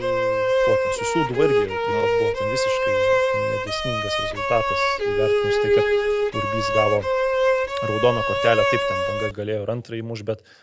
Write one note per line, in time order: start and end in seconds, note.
0.00 0.96 C5
0.96 1.30 A#4
1.34 1.68 G#4
1.68 2.34 A#4
2.34 3.66 C5
3.66 4.33 D#5
4.35 4.98 C#5
4.98 6.32 G#4
6.32 6.99 C#5
7.02 7.67 C5
7.67 9.31 C#5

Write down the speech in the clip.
kuo ten, su Sūduva irgi taip Nu. pat buvo ten visiškai nedesningas rezultatas įvertinus tai, kad Urbys gavo raudoną kortelę, taip ten banga galėjo ir antrąjį muš, bet